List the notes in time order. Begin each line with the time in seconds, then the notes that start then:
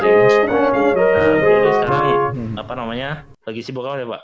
0.00 G#3 G#4 C5 D#5
0.47 A#3 C#4 C#5 F#5
0.72 G#3 F5
0.93 F#3 A#4 D#5
1.16 D#3
1.38 G#3 G#4 C5
1.63 F#4
1.86 C#3 F4 G#4 C#5